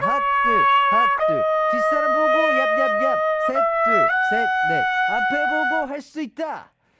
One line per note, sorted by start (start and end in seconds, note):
0.00 1.18 C#5
1.18 3.53 D#5
3.54 4.09 E5
4.09 5.85 F#5